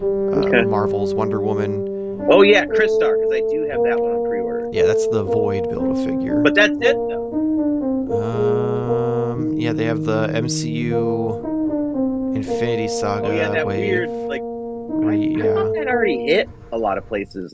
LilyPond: \new Staff \with { instrumentName = "tuba" } { \time 4/4 \tempo 4 = 117 g1~ | g16 d'4 a2 ais8.~ | ais4~ ais16 a4 ais4 c'8.~ | c'16 d'4 ais4 dis'8 d'8 c'8 ais16~ |
ais16 gis4 ais4 dis4.~ dis16~ | dis4~ dis16 ais4 dis'8 d'8 c'8.~ | c'16 ais2.~ ais8.~ | ais4 dis'4 a4 ais4 | }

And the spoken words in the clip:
uh, Okay. Marvel's Wonder Woman. Oh yeah, Chris Star, because I do have that one on pre-order. Yeah, that's the Void build a figure. But that's it though. Um, yeah, they have the MCU Infinity Saga Oh yeah, that wave. weird like. I, re- I yeah, thought that already hit a lot of places.